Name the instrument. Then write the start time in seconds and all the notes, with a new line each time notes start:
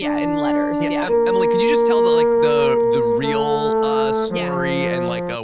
bassoon
0.00 D4
1.07 A#3
3.20 A3
4.29 F3